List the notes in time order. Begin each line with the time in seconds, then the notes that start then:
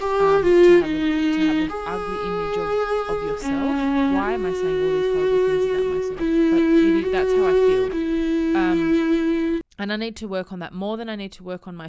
0.00 G4
0.42 F4
0.82 D#4
1.69 G#4
3.42 C#4
4.22 F#4
6.19 E4
7.02 F#4
7.92 E4